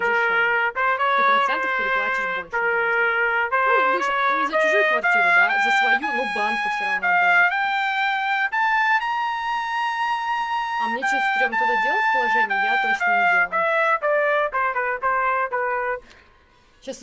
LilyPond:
\new Staff \with { instrumentName = "trumpet" } { \time 4/4 \tempo 4 = 120 ais'4. c''8 cis''4 c''4~ | c''4 ais'2 c''4 | cis''4 dis''4 f''4 g''4 | gis''2 f''4 g''4~ |
g''4 a''4 ais''2~ | ais''2 g''4 a''4~ | a''4 g''4 f''4 e''4 | d''4 c''8 b'8 c''4 b'4 | }